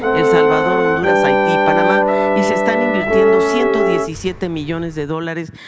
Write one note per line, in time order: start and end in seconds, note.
0.00 1.01 A3
0.00 1.02 C4
0.00 1.02 A4
0.00 1.03 F#5
1.01 3.05 G3
1.01 3.06 D4
1.01 3.06 B4
1.01 2.05 G5
2.07 4.10 E5
3.06 4.09 A3
3.06 4.10 C#4
3.06 3.56 A4
3.56 4.07 G4